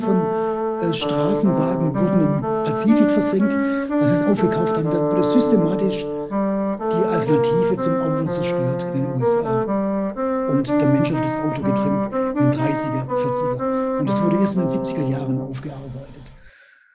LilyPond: \new Staff \with { instrumentName = "bassoon" } { \time 4/4 \tempo 4 = 124 a2 d4 c4 | g4 a4 d'4 cis'4 | d'4 a4 d2~ | d4 g4 a4 ais4 |
c'4 f2 ais8 a8 | g4 c'4 d'4 dis'4 | g4 c'8 d'8 dis'4 b4 | c'4 g4 c2 | }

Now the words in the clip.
von Straßenwagen wurden im Pazifik versenkt, als sie es aufgekauft haben. Da wurde systematisch die Alternative zum Auto zerstört in den USA. Und der Mensch auf das Auto getrimmt in den 30er, 40er. Und das wurde erst in den 70er Jahren aufgearbeitet.